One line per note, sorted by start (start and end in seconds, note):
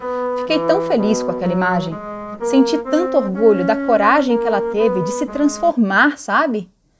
0.00 0.48 B3
0.48 0.95 E3
0.95 1.42 B2
1.42 1.90 F#3
1.90 2.37 G#3
2.39 2.83 A#3
2.83 3.31 C4
3.33 4.27 C#4
4.27 4.75 A#3
4.77 5.24 B3
5.26 5.72 G#3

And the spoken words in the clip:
Fiquei tão feliz com aquela imagem. Senti tanto orgulho da coragem que ela teve de se transformar, sabe?